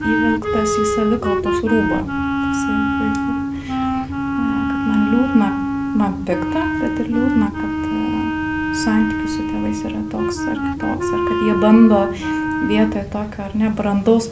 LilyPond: \new Staff \with { instrumentName = "clarinet" } { \time 4/4 \tempo 4 = 148 dis'4 gis'2 fis'8 f'8 | dis'4 cis'2.~ | cis'4 c'4 cis'2~ | cis'2.~ cis'8 dis'8~ |
dis'4. d'4 dis'4.~ | dis'1~ | dis'4 f'8 dis'8 cis'8 dis'8 f'4~ | f'2 dis'2 | }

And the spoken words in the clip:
įvilktas į savikaltos rūbą. Toksai, e, kad man liūdna, man pikta, bet ir liūdna, kad santykius su tėvais yra toks ar kitoks, ar kad jie bando vietoje tokio ar ne brandaus